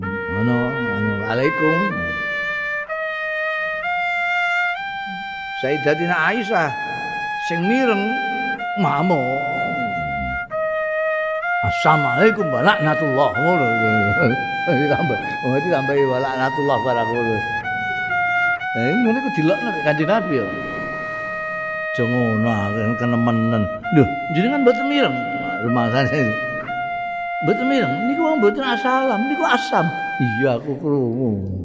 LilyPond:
\new Staff \with { instrumentName = "trumpet" } { \time 4/4 \tempo 4 = 63 ais'4. c''8 d''4 dis''4 | f''4 g''2 gis''4 | g''4 f''2 dis''4 | f''4 dis''4 f''4 g''4 |
gis''8. ais''4~ ais''16 gis''8 fis''8 f''8 fis''8 | gis''4 dis''2.~ | dis''4 f''2 dis''4 | f''2 g''2 | }